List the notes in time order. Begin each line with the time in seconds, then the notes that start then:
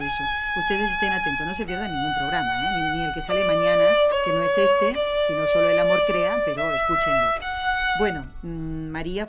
0.00 G#5
1.67 F#5
3.29 D5
4.11 C#5
4.94 D5
6.56 E5
7.41 F#5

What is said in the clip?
eso. Ustedes estén atentos, no se pierdan ningún programa, ¿eh? ni, ni el que sale mañana, que no es este, sino solo el amor crea, pero escúchenlo. Bueno, mm, María